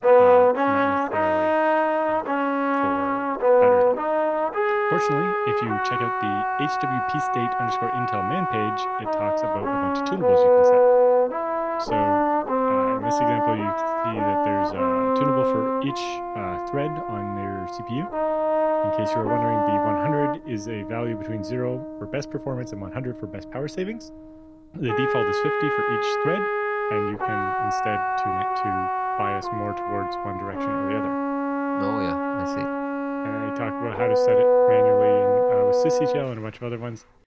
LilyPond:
\new Staff \with { instrumentName = "trombone" } { \time 4/4 \tempo 4 = 53 b8 cis'8 dis'4 cis'4 b8 dis'8 | gis'4 fis'2. | dis'8 cis'8 b4 e'8 d'8 c'8 d'8 | e'8 d'8 c'4 f'2 |
dis'4 d'4 dis'2~ | dis'2 gis'2 | fis'2 f'4 cis'4~ | cis'2 b2 | }